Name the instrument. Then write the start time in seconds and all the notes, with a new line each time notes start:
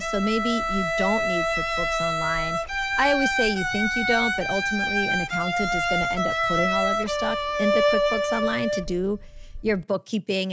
violin
0.00 E5
2.68 G5
3.55 F#5
4.40 G5
5.29 F5
6.16 E5
7.07 D5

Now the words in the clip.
So maybe you don't need QuickBooks Online. I always say you think you don't, but ultimately an accountant is going to end up putting all of your stuff into QuickBooks Online to do your bookkeeping